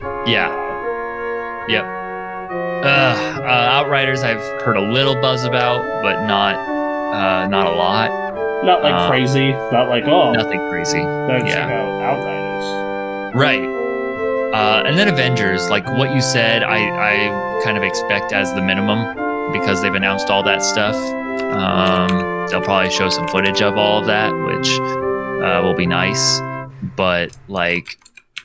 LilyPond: <<
  \new Staff \with { instrumentName = "trumpet" } { \time 4/4 \tempo 4 = 72 cis''2. dis''4 | e''2~ e''8. a''4~ a''16~ | a''4 ais''8 a''8 g''2 | fis''2 g''2 |
e''2 f''4 g''4 | a''2 g''4 f''4 | g''8 f''8 e''4 d''4. c''8 | b'4 c''4 d''4 c''4 | }
  \new Staff \with { instrumentName = "horn" } { \time 4/4 gis'4 ais'2 c''4 | cis''2~ cis''8 d''8 e''4 | d''2. cis''4 | a'2 b'2 |
g'4 c''8 ais'8 a'4 c''4~ | c''2~ c''8 ais'8 a'4 | d''4 c''8 g'8 a'2 | g'1 | }
  \new Staff \with { instrumentName = "trombone" } { \time 4/4 f'2 fis'2 | gis'2 a'4. g'8 | fis'4 g'8 fis'8 e'8 d'8 e'4 | d'1 |
c'2. e'4 | f'2 e'4 f'4 | d'4 e'4 f'4 d'4~ | d'4 c'4. b8 e'4 | }
  \new Staff \with { instrumentName = "tuba" } { \time 4/4 cis'4 ais4 fis4 f8 dis8 | cis4 cis'4 a8 b8 cis'4 | d'4 g4 a2 | d'4 d4 g2 |
c'8 ais8 a8 g8 f4 c4 | f8 g8 a8 ais8 c'4 d'8 c'8 | b8 g8 c'4 f4 fis4 | g8 f8 e8 c8 g4 c4 | }
>>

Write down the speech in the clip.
Yeah. die. Yep. Uh, uh, Outriders, I've heard a little buzz about, but not, uh, not a lot. Not like Uh, crazy. Not like oh, Nothing crazy. Gotta yeah. check out Outriders. Right. Uh, and then Avengers, like what you said, I, I kind of expect as the minimum because they've announced all that stuff. Um, they'll probably show some footage of all of that, which uh, will be nice. But like